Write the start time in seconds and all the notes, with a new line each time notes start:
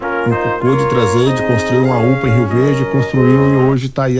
0.00 A#3 C#4 F4 A#4
0.30 D#4 C5
0.60 F4 A#4 C#5
1.24 C4 D#4 G#4 D#5
1.84 C#4 F5
2.47 F#3 D#5
2.54 A#4
3.13 G#3 C4 G#4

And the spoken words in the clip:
inculcou de trazer, de construir uma UPA em Rio Verde, construiu e hoje está aí